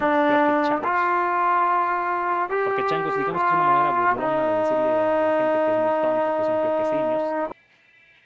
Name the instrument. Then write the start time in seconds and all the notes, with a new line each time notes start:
trombone
0.00 D4
0.83 F4
2.49 G4
3.33 F4
4.17 D#4